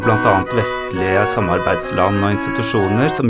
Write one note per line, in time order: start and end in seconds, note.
0.00 0.46 B2
0.00 0.43 D#4
0.00 0.45 F#4
0.00 0.44 B4
0.44 0.92 B3
0.44 2.07 F#4
0.44 0.91 B4
0.44 0.90 D#5
0.94 1.38 A#3
0.94 1.39 C#5
0.94 1.36 F#5
1.36 1.81 B3
1.36 1.82 B4
1.36 1.82 D#5
1.81 2.27 C4
1.81 2.28 D#5
1.81 2.74 G#5
2.09 2.27 D#4
2.27 2.74 C#4
2.27 2.73 E4
2.27 2.98 C#5
2.74 3.20 D#4
2.74 3.20 F#4
2.74 3.20 F#5
2.98 3.20 C5